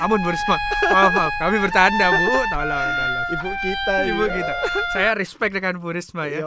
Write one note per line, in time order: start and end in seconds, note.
0.00 1.71 G#5
1.71 2.56 A5
2.58 3.44 F5
3.44 4.28 G5
4.28 5.12 F5